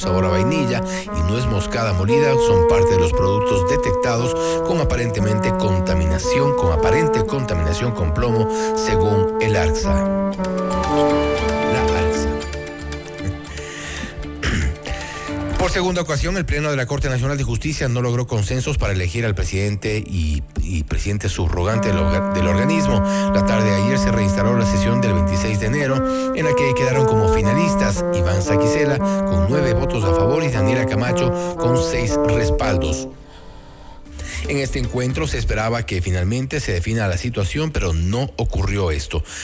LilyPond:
\new Staff \with { instrumentName = "bassoon" } { \time 4/4 \tempo 4 = 58 fis4 gis4 ais4 b4 | e4 fis4 b8 a8 gis4 | a4. g8 fis8 d8 a4 | d1~ |
d1~ | d4 g2.~ | g4 c'8 b8 a8 g8 f8 d8 | g8 f8 e8 c8 f8 e8 d8 c8 | }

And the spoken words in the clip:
sabor a vainilla y nuez moscada molida son parte de los productos detectados con aparentemente contaminación, con aparente contaminación con plomo, según el ARCSA Por segunda ocasión, el Pleno de la Corte Nacional de Justicia no logró consensos para elegir al presidente y, presidente subrogante del, del, organismo. La tarde de ayer se reinstaló la sesión del 26 de enero, en la que quedaron como finalistas Iván Saquicela con nueve votos a favor y Daniela Camacho con seis respaldos. En este encuentro se esperaba que finalmente se defina la situación, pero no ocurrió esto.